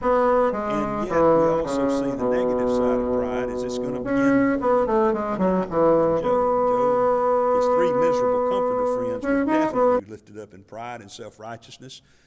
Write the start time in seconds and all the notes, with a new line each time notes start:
0.01 B3
0.52 G#3
1.09 E3
1.63 C#3
2.16 B2
4.04 C#4
4.60 B3
4.86 A3
5.13 G#3
5.38 F#3
5.70 E3
6.21 B3
9.22 C#4
9.46 D#4
9.72 B3